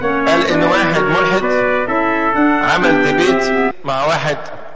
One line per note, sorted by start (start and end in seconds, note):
0.00 0.47 A#3
0.00 0.48 C#4
0.00 0.48 C#5
0.00 0.23 F#5
0.24 0.47 E5
0.47 0.94 B3
0.47 0.71 D4
0.47 0.72 F#4
0.47 0.93 D5
0.71 0.94 E4
0.71 0.94 B4
0.93 1.40 F#3
0.93 1.86 F#4
0.93 1.41 A#4
0.93 1.40 C#5
1.40 1.87 B3
1.40 1.87 B4
1.40 1.87 D5
1.86 2.34 C#4
1.86 2.32 E4
1.86 2.80 A4
1.86 2.34 E5
2.33 3.26 D4
2.33 2.81 D4
2.33 2.81 F#5
2.81 3.26 B3
2.81 3.71 G4
2.81 3.27 G5
3.26 3.71 C4
3.26 3.50 C4
3.26 3.71 E5
3.50 3.71 B3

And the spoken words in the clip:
قال إن واحد ملحد عمل ديبيت مع واحد